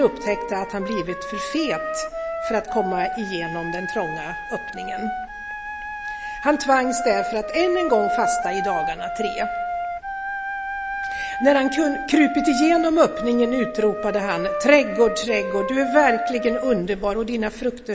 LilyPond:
\new Staff \with { instrumentName = "flute" } { \time 4/4 \tempo 4 = 114 ais'4. c''8 cis''4 dis''4 | e''4 fis''4 gis''2~ | gis''4 fis''4 gis''2~ | gis''4 f''4 dis''4 f''4 |
g''4 f''2 g''4~ | g''2. f''4~ | f''8 dis''2~ dis''8 d''4 | dis''4 c''4 f''4 dis''4 | }